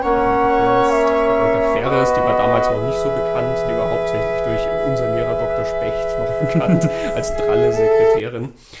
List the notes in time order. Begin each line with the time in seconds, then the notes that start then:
0.00 A#3 C#4 C#5 F#5
0.90 E5
1.80 F#4 B4 D#5
1.87 B3
2.74 E3 G#4 E5
7.31 G#4
7.75 A4